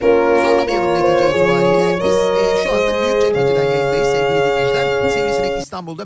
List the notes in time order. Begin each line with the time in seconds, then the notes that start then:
0.01 A#3 C#4 F4 A#4
0.66 F4 A#4 C#5
1.00 C5
1.30 F3 G#4 C#5
2.00 F#3 A#4 D#5
2.65 G#3 G#4 C5
3.33 C#3 C#5 F5
5.02 C#4